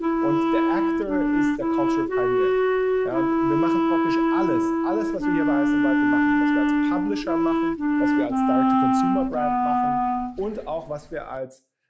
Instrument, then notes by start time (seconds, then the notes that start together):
clarinet
0.00 E4
1.05 D4
1.58 E4
2.07 F#4
3.10 E4
5.18 D4
7.24 E4
7.76 D4
8.27 C4
9.30 B3